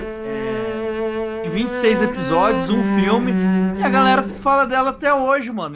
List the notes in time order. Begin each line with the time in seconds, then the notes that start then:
0.00 A3
1.60 B3
2.14 C4
2.68 G3
3.23 F#3
3.74 G3